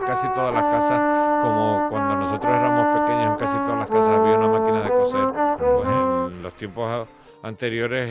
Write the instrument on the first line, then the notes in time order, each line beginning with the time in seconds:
trombone
0.00 F#4
0.52 D4
1.92 C#4
2.42 D4
3.38 C#4
3.87 A3
4.86 B3
5.09 C4
5.34 D4
5.58 B3
5.82 C4